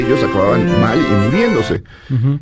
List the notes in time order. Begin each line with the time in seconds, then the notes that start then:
0.00 C4 E4 G4 C5
0.44 F3 F4 A4
0.66 B4 D5
0.86 C4 G4 C5 E5
1.30 B3 A4 F#5
1.53 A3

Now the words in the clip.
ellos acababan mal y muriéndose.